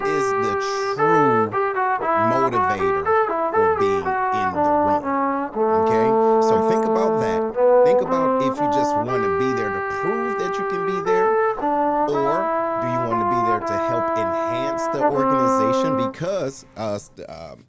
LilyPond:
\new Staff \with { instrumentName = "trombone" } { \time 4/4 \tempo 4 = 119 g'2 a'4 g'8 fis'8 | e'4 fis'8 g'8 a'8 e'8 a'8 g'8 | fis'4 d'4 cis'4 a4~ | a2. b4 |
c'4 d'4 g'2~ | g'2 a'4 d'4 | e'2 f'4 e'4~ | e'4.~ e'16 d'16 c'2 | }